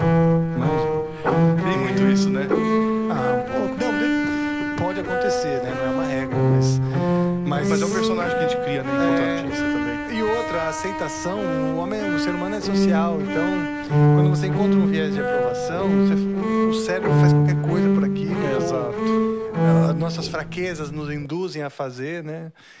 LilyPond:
\new Staff \with { instrumentName = "double bass" } { \time 4/4 \tempo 4 = 95 e4 dis4 e8 fis8 g4 | a4 b8 c'8 d'2 | b4 c'4 c4 f4 | g8 a8 b4 cis'4 d'4 |
dis'2 c'4 d'4 | g4 d'4 d4 g4 | b4 g4 a4 d4 | g4 gis4 a4 e4 | }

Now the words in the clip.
Manja? Tem É. muito isso, né? Ah, um pouco. Não, de- pode acontecer, né? Não é uma regra, mas. Mas, Mas é um personagem que a gente cria, né? Enquanto É. artista também. E outra, a aceitação, o homem, o ser humano é social, então quando você encontra um viés de aprovação, você- o, o cérebro faz qualquer coisa por aquilo. É, ou exato. As nossas fraquezas nos induzem a fazer, né?